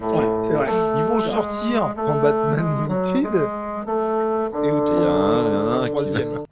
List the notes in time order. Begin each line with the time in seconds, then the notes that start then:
0.00 A2
0.65 A3
1.30 G#3
1.95 A3
2.56 G#3
2.88 F#3
3.22 G#3
3.85 A3
4.52 D3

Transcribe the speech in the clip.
Ouais, c'est vrai. Ils vont le vrai. sortir en Batman Limited. Et autant Il y a un- il y en a un troisième.